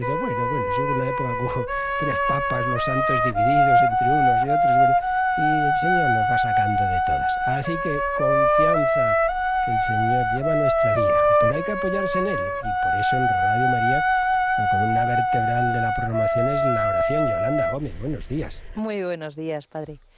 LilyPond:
\new Staff \with { instrumentName = "flute" } { \time 4/4 \tempo 4 = 108 b'2. cis''4~ | cis''4 dis''4 f''4 fis''4 | f''4 fis''2.~ | fis''4.~ fis''16 cis''4 d''4 e''16~ |
e''8. fis''2 e''4 d''16~ | d''8. cis''2 fis''4~ fis''16~ | fis''1~ | fis''4 e''2. | }